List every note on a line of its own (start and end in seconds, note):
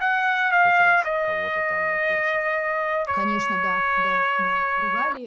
0.00 0.51 F#5
0.51 1.03 F5
1.04 3.07 D#5
3.07 5.13 C#5